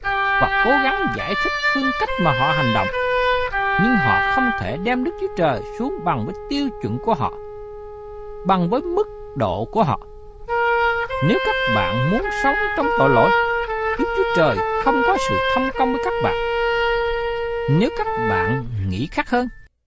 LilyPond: \new Staff \with { instrumentName = "oboe" } { \time 4/4 \tempo 4 = 103 g'2 d''4. c''8~ | c''4 b'4 g'2 | gis'1~ | gis'1~ |
gis'2 ais'4 c''4~ | c''4 gis'4 ais'4. a'8 | ais'4 a'8 ais'8 c''4 ais'4~ | ais'2. a'4 | }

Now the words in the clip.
và cố gắng giải thích phương cách mà họ hành động nhưng họ không thể đem Đức Chúa Trời xuống bằng với tiêu chuẩn của họ, bằng với mức độ của họ. Nếu các bạn muốn sống trong tội lỗi, Đức Chúa Trời không có sự thông công với các bạn. Nếu các bạn nghĩ khác hơn,